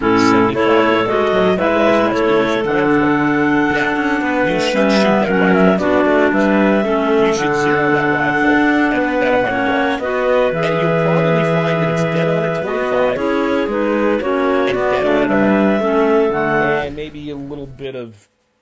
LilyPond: <<
  \new Staff \with { instrumentName = "clarinet" } { \time 4/4 \tempo 4 = 114 a'4 cis''4 dis''4 e''4 | cis''4 fis''2.~ | fis''4 e''4 fis''8 e''8 d''4 | e''2 fis''2~ |
fis''2. dis''4 | e''1 | dis''4 cis''4 b'4 cis''4 | d''4 e''2 fis''4 | }
  \new Staff \with { instrumentName = "clarinet" } { \time 4/4 e'4 a'2 b'4 | a'1 | b'2 ais'4 fis'4 | b'4 a'2.~ |
a'4 b'4 cis''4 b'4~ | b'1~ | b'4 gis'2 fis'4~ | fis'4 b'4 a'2 | }
  \new Staff \with { instrumentName = "clarinet" } { \time 4/4 cis'4 e'4 fis'4 e'4~ | e'4 d'2.~ | d'4 cis'8 b8 cis'4 d'4~ | d'4 cis'4 d'2~ |
d'2 cis'4 fis'4 | gis'1 | fis'4 e'4 dis'4 cis'4 | b8 d'4. cis'4 a4 | }
  \new Staff \with { instrumentName = "cello" } { \time 4/4 a,4 a4 gis8 fis8 gis4 | a4 d2 d'8 cis'8 | b8 a8 g4 fis4 b8 a8 | g4 a4 d2 |
d'4 b4 ais4 b4 | e1 | b4 cis'4 gis4 ais4 | b8 a8 g4 a4 d4 | }
>>